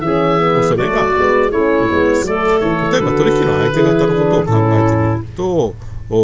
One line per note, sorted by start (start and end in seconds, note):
0.00 0.74 E3
0.00 0.39 C#4
0.00 0.76 G#4
0.00 0.74 E5
0.39 0.76 B3
0.76 1.13 F#3
0.76 1.13 A3
0.76 1.50 F#4
0.76 1.51 D5
1.14 1.51 G#3
1.14 1.51 B3
1.50 1.88 A3
1.50 1.88 C#4
1.50 2.24 E4
1.50 2.25 C#5
1.88 2.21 G#3
1.88 2.25 B3
2.21 2.58 F#3
2.21 2.98 A3
2.21 3.73 A4
2.21 2.59 D5
2.59 2.98 E3
2.59 2.96 C#5
2.98 3.72 D3
2.98 3.72 F#4
2.98 4.45 B4
3.72 4.46 E3
3.72 4.10 E4
3.72 4.47 G#4
4.11 4.45 D4
4.45 5.21 A2
4.45 5.19 C#4
4.45 5.23 E4
4.45 5.19 A4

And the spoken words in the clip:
恐れがあるということです。例えば取引の相手方のことを考えてみると